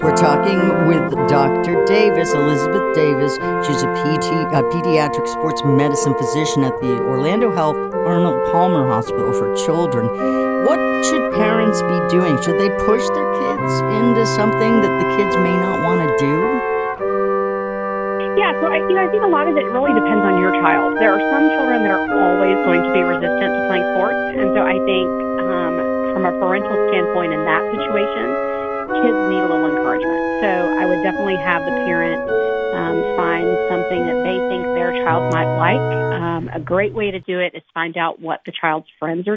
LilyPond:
<<
  \new Staff \with { instrumentName = "trumpet" } { \time 4/4 \tempo 4 = 53 f'4 c''2. | d''1~ | d''4 dis''4 d''2 | c''2. d''4~ |
d''4. f''4 g''4 f''8~ | f''8 g''4 dis''2~ dis''8~ | dis''8 e''4 fis''4 gis''4.~ | gis''8 fis''2.~ fis''8 | }
  \new Staff \with { instrumentName = "horn" } { \time 4/4 c'4 f'4. g'8 a'4 | ais'2. c''4 | b'4 c''2 b'4 | g'2 a'4 b'4~ |
b'4. ais'2 b'8 | c''8 d''4 c''2~ c''8~ | c''8 cis''4 b'2 cis''8~ | cis''4 b'8 cis''8 b'4. a'8 | }
  \new Staff \with { instrumentName = "trombone" } { \time 4/4 a8 g8 a8 ais8 c'4 f'4~ | f'2 g'4 a'4 | g'2 gis'4 g'8 f'8 | e'2~ e'8 fis'8 g'4~ |
g'4. f'4 dis'4 gis'8~ | gis'8 g'2. gis'8~ | gis'4. fis'4 e'4.~ | e'2. dis'4 | }
  \new Staff \with { instrumentName = "tuba" } { \time 4/4 f8 e8 f8 g8 a4 f4 | ais4 a4 g4 fis4 | g4 c'4 f4 g4 | c4 c'8 b8 a4 g4~ |
g4. d'4 dis'4 d'8 | c'8 b4 c'2 gis8~ | gis8 cis'4 dis'4 e'8 dis'8 cis'8 | b8 a8 gis8 a8 b4 b,4 | }
>>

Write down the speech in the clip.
We're talking with Dr. Davis, Elizabeth Davis. She's a, PT, a pediatric sports medicine physician at the Orlando Health Arnold Palmer Hospital for Children. What should parents be doing? Should they push their kids into something that the kids may not want to do? Yeah, so I, you know, I think a lot of it really depends on your child. There are some children that are always going to be resistant to playing sports, and so I think um, from a parental standpoint in that situation, kids need a little encouragement. So I would definitely have the parent um, find something that they think their child might like. Um, a great way to do it is find out what the child's friends are